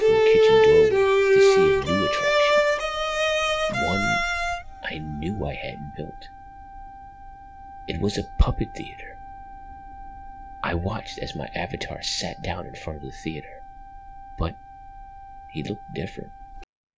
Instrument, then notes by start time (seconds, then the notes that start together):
violin
0.00 A4
0.90 G4
1.86 D5
2.79 D#5
3.73 F5
4.62 G5